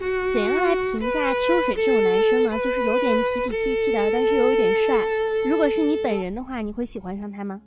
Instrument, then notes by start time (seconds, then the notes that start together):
violin
0.00 F#4
1.00 B4
1.75 A4
2.50 B4
3.50 A4